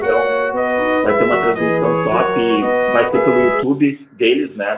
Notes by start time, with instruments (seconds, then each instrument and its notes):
0.00 tuba A#3, trombone F#4, horn C#5, trumpet F#5
0.52 tuba B3, horn B4, trumpet D#5
0.78 tuba D#4
1.05 tuba G#3, trombone E4, trumpet E5
1.31 tuba F#3, trombone F#4, horn A#4
1.55 tuba E3, trombone G#4, horn B4, trumpet D#5
1.83 trumpet C#5
2.10 tuba F#3, trombone F#4, horn A#4
2.60 tuba B3, horn B4, trumpet D#5
3.10 tuba A#3, trombone G#4, trumpet E5
3.41 tuba G#3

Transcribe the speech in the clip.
Então vai ter uma transmissão top, vai ser pelo YouTube deles, né?